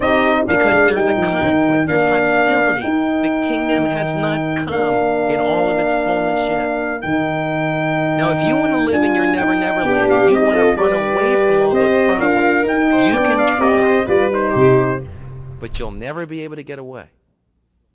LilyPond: <<
  \new Staff \with { instrumentName = "trumpet" } { \time 4/4 \tempo 4 = 128 dis''4 f''4 g''2 | f''2 g''2~ | g''2 f''2~ | f''2. g''4~ |
g''2. gis''4 | g''4. f''8 dis''4 d''4~ | d''4 dis''4 f''4 g''4~ | g''8 f''8 dis''4 d''8 c''4. | }
  \new Staff \with { instrumentName = "viola" } { \time 4/4 g'4 ais'2.~ | ais'1~ | ais'1~ | ais'1~ |
ais'1~ | ais'4 g'4. a'8 b'4~ | b'4 c''4 ais'4. c''8 | d''4. c''8 b'4 g'4 | }
  \new Staff \with { instrumentName = "horn" } { \time 4/4 dis'4 d'4 dis'2 | d'2 dis'2~ | dis'2 d'2~ | d'2. dis'4~ |
dis'2. f'4 | dis'4 d'4 dis'8 f'8 g'4~ | g'2 f'4 dis'4 | d'4 g'4 f'8 dis'4. | }
  \new Staff \with { instrumentName = "tuba" } { \time 4/4 c'4 ais8 gis8 g8 f8 dis4 | ais2 dis'2 | dis2 ais2~ | ais2. dis4~ |
dis2 dis'4 d'4 | dis'4 b4 c'4 g4~ | g4 c'4 d'4 dis'4 | b4 c'4 g4 c4 | }
>>